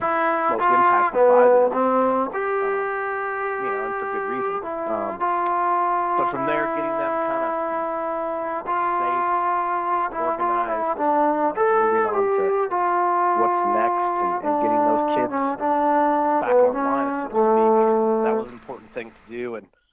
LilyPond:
\new Staff \with { instrumentName = "trombone" } { \time 4/4 \tempo 4 = 104 e'4 f'4 b4 c'4 | g'1 | e'4 f'2 e'4~ | e'2. f'4~ |
f'4. e'8 f'8 e'8 d'4 | a'4 g'4 f'2~ | f'4 d'4. cis'8 d'4~ | d'8 b8 cis'4 a2 | }